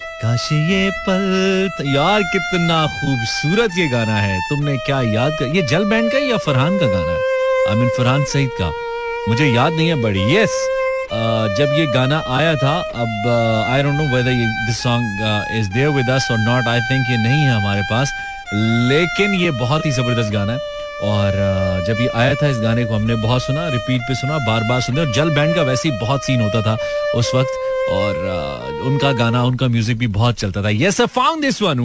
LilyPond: \new Staff \with { instrumentName = "violin" } { \time 4/4 \tempo 4 = 65 e''2 f''4 g''4 | a''4 dis''4 d''4 c''4~ | c''4 ais'2 c''4 | d''4 dis''4 f''4 g''4 |
gis''4 g''2. | f''4 dis''4 d''2~ | d''4 dis''4 f''4 d''4 | dis''4 d''8 c''4. ais'4 | }